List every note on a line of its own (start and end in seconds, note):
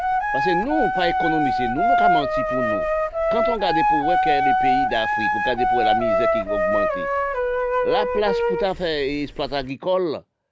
0.00 0.20 F#5
0.20 0.64 G#5
0.67 1.76 F#5
1.76 2.20 F5
2.20 3.09 D#5
3.12 3.57 E5
3.59 4.01 G#5
4.01 4.88 F#5
4.88 5.55 G#5
5.55 5.99 F#5
5.99 6.44 E5
6.45 6.90 D#5
6.90 7.34 C#5
7.34 8.23 B4
8.23 8.68 A#4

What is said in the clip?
Parce que nous, pas économiser, nous, nous pas menti pour nous. Quand on regarde pour voir quel est le pays d'Afrique, on regarde pour la misère qui augmente. La place pour ta faire exploit agricole,